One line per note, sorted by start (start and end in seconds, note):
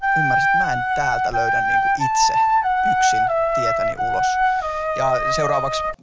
0.00 0.63 G5
0.63 1.29 F#5
1.32 1.98 G5
1.98 2.62 A5
2.62 3.28 F#5
3.28 3.94 E5
3.96 4.61 F#5
4.61 5.93 D#5